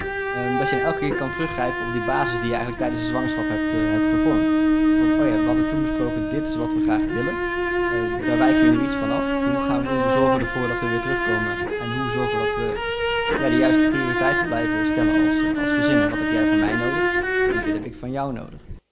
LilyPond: \new Staff \with { instrumentName = "cello" } { \time 4/4 \tempo 4 = 108 g'2 f'2~ | f'4 dis'2.~ | dis'1~ | dis'8. f'2 dis'4 cis'16~ |
cis'4.~ cis'16 c'4 f'4~ f'16~ | f'4 gis'2 ais'4 | dis'4 f'4 dis'2 | d'4 dis'4 f'4 fis'8 f'16 dis'16 | }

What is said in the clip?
um, dat je dan elke keer kan teruggrijpen op die basis die je eigenlijk tijdens de zwangerschap hebt, hebt gevormd. Gewoon, oh ja, we hadden toen besproken, dit is wat we graag willen. Uh, daar wijken we nu iets van af. Hoe, gaan we, hoe zorgen we ervoor dat we weer terugkomen? En hoe zorgen we dat we ja, de juiste prioriteiten blijven stellen als, eh, als gezin. En wat heb jij van mij nodig? En dit heb ik van jou nodig.